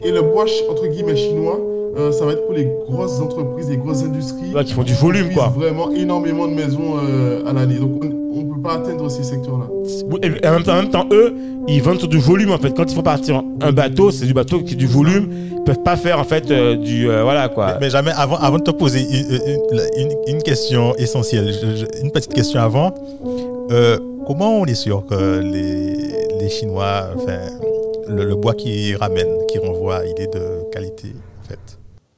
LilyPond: \new Staff \with { instrumentName = "tuba" } { \time 4/4 \tempo 4 = 62 a4 gis4 a4 b4 | c'4 cis'4 d'2~ | d'4 b4 g4 c'4 | b4 c'4 c4 f4 |
f'4 d'4 cis'4 d'4 | a2. d'8 cis'8 | b4 cis'4 d'4 a4 | b8 a8 gis4 a2 | }